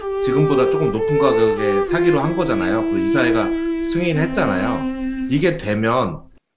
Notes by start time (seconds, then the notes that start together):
0.00 G4
0.97 A4
1.56 G4
1.88 F4
2.21 E4
4.11 C4